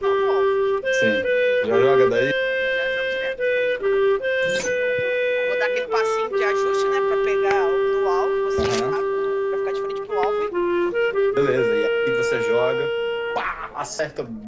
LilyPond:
\new Staff \with { instrumentName = "clarinet" } { \time 4/4 \tempo 4 = 143 g'2 c''4 b'4 | g'4 c''2. | b'4 g'4 c''4 b'4~ | b'2 a'4 g'4~ |
g'1~ | g'1 | gis'4 f'4 ais'8 g'8 gis'8 ais'8~ | ais'1 | }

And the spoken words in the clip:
no, no alvo. Sim. Já joga daí? Já jogo direto. Vou dar aquele passinho de ajuste, né? Pra pegar no alvo, assim, Aham. Pra ficar de frente pro alvo e. Beleza, e aí você joga, pá, acerta